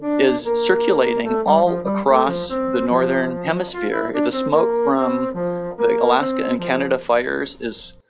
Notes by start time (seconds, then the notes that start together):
0.00 D4
0.44 A#3
1.23 A3
1.45 G3
1.64 F3
1.83 G3
2.08 A3
2.27 F3
2.48 C4
2.89 F3
3.73 F4
3.91 E4
4.13 D4
4.31 C4
4.52 A#3
4.96 C4
5.33 F3
5.77 A#3
6.18 C4
6.58 F3